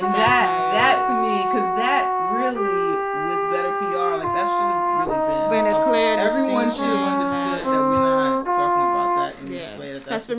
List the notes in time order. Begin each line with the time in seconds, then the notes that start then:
0.00 F#4
2.55 G4
4.22 F4
5.09 D#4
6.76 C#4
7.63 C4
8.45 F4